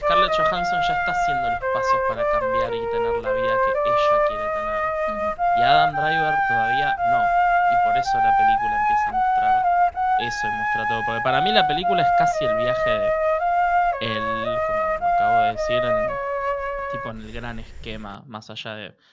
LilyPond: \new Staff \with { instrumentName = "flute" } { \time 4/4 \tempo 4 = 112 d''8 dis''8 f''2 c''4 | d''8 c''8 ais'4 c''4 d''4 | dis''2 f''4 g''4~ | g''4 f''2 g''4 |
gis''4 fis''4 f''8 fis''8 gis''4~ | gis''4 fis''4 f''4 dis''4~ | dis''4 f''4 cis''4 dis''4 | f''4 dis''4 cis''2 | }